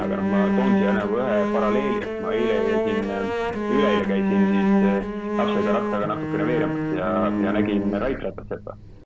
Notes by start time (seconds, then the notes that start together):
0.00 G3
1.01 G#3
2.04 A3
3.03 A#3
3.54 G#3
4.05 G3
5.01 G#3
6.03 D#3
7.02 G#2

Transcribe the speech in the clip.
aga noh, ma toon siia nagu ühe paralleeli, et ma eile käisin, üleeile käisin siis äh, lapsega rattaga natukene veeremas ja, ja nägin Rait Ratassepa.